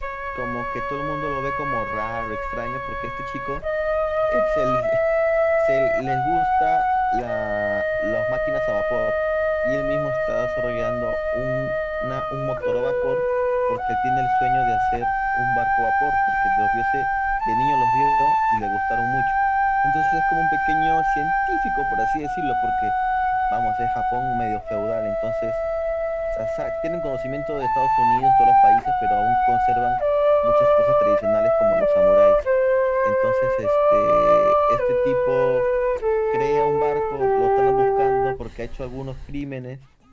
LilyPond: \new Staff \with { instrumentName = "flute" } { \time 4/4 \tempo 4 = 50 cis''2. dis''4 | e''4 fis''4 dis''2~ | dis''2~ dis''8 b'4 fis''8~ | fis''8 g''2 a''4 g''8~ |
g''2~ g''8 fis''4.~ | fis''8 e''2~ e''8 a''8 g''8 | fis''4 d''4 e''8 d''8 c''4 | d''4 b'4 a'4 g'4 | }